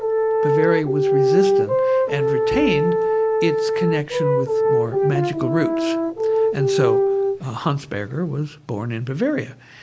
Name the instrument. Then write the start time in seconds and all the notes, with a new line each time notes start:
horn
0.00 A4
0.85 G4
1.67 C5
2.08 A4
4.10 B4
4.46 A4
4.91 G4
5.12 F4
5.32 E4
6.16 A4
6.56 G4